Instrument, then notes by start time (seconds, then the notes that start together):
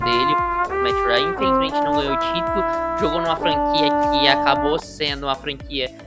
trombone
0.01 F4
0.70 G4
1.37 C4
1.70 D4
2.06 E4
3.39 D4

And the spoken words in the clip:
dele, o Matt Ryan. Infelizmente não ganhou o título. Jogou numa franquia que acabou sendo uma franquia